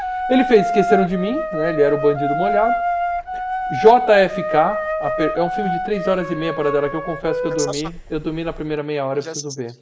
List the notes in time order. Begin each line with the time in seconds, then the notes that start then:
0.00 F#5
0.54 F5
1.09 D#5
2.14 F5
3.24 F#5
4.27 D#5
5.35 F#5
5.89 D#5
6.18 C#5
7.22 B4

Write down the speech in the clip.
Ele fez Esqueceram de Mim, né? Ele era o bandido molhado. JFK, é um filme de 3 horas e meia para dela que eu confesso que eu dormi. Eu dormi na primeira meia hora, eu preciso ver.